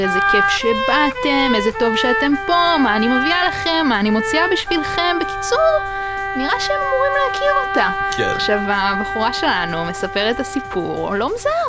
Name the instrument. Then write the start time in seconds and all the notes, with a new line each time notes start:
oboe
0.02 G4
0.59 C5
1.14 B4
1.73 A4
2.30 G4
4.05 A4
4.65 G4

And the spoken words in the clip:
איזה כיף שבאתם, איזה טוב שאתם פה, מה אני מביאה לכם, מה אני מוציאה בשבילכם. בקיצור, נראה שהם אמורים להכיר אותה. כן. עכשיו, הבחורה שלנו מספרת את הסיפור, לא מזהה.